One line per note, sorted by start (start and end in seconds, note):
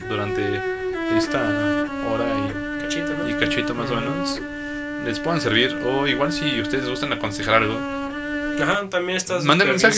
0.01 0.93 F#4
0.93 1.24 E4
1.26 1.86 D4
1.86 2.49 C#4
2.51 3.74 D4
3.74 4.36 C#4
4.38 7.49 D4
7.49 8.11 C#4
8.11 8.73 D4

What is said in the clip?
durante esta hora y, Cachito, ¿no? y cachito más o menos les puedan servir. O igual si ustedes gustan aconsejar algo, Ajá, también estás Manden mensaje.